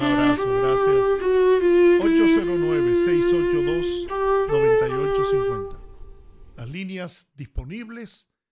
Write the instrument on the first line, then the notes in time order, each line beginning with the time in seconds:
viola
0.00 D4
0.37 G4
1.20 F#4
1.60 F4
2.02 E4
2.42 F4
4.09 G4
4.48 A4
4.89 G4